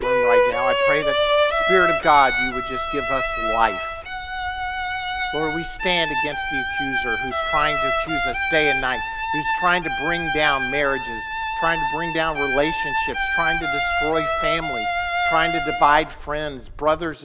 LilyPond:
\new Staff \with { instrumentName = "violin" } { \time 4/4 \tempo 4 = 119 b'4 cis''4 d''4 e''4 | fis''4 e''2. | fis''2.~ fis''8 a''8~ | a''8 g''2 e''4. |
f''8 g''4 a''2 g''8~ | g''4. a''2~ a''8~ | a''8 g''8 a''4 g''4 f''4 | e''4 f''2. | }